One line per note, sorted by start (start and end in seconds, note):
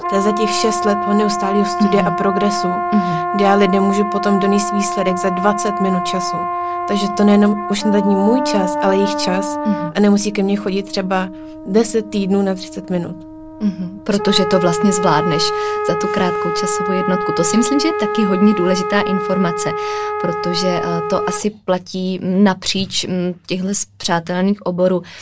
0.00 7.77 F4
7.78 9.92 D4
9.92 14.17 D#4
14.17 21.40 G#4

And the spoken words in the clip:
To je za těch 6 let toho neustálého studia mm-hmm. a progresu, mm-hmm. kde já lidem můžu potom donést výsledek za 20 minut času. Takže to nejenom už není můj čas, ale jejich čas mm-hmm. a nemusí ke mně chodit třeba 10 týdnů na 30 minut. Mm-hmm, protože to vlastně zvládneš za tu krátkou časovou jednotku. To si myslím, že je taky hodně důležitá informace, protože uh, to asi platí napříč um, těchto přátelných oborů,